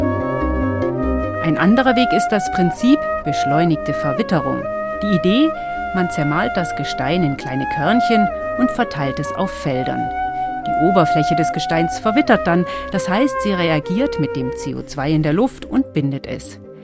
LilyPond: \new Staff \with { instrumentName = "flute" } { \time 4/4 \tempo 4 = 130 cis''2 dis''2 | f''4 fis''4 dis''4 f''4 | dis''4 cis''4 dis''2 | f''1 |
gis''4 f''4 dis''4 cis''4~ | cis''4 fis''2 f''4~ | f''4 fis''4 f''8 dis''8 cis''4 | c''2 ais'2 | }